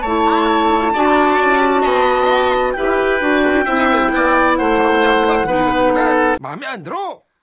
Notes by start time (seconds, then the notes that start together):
0.00 A3 C#5 A5
0.06 E4
0.93 D4 F#4 D5
1.38 C#4
1.81 B3 D#5
2.71 E4 G4 B4 G5
3.20 D4 F#4
3.64 C4 E4 E5
4.13 B3 D5
4.56 A3 C5 F#5
5.46 B3 D#4 B4
5.95 A4